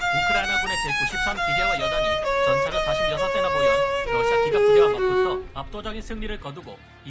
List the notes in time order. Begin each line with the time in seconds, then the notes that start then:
0.00 F5
0.43 F#5
0.66 A#5
0.88 G#5
1.11 F#5
1.37 F5
1.79 D#5
2.24 C#5
2.71 D#5
3.17 C#5
4.06 A#4
4.51 G#4
4.97 F#4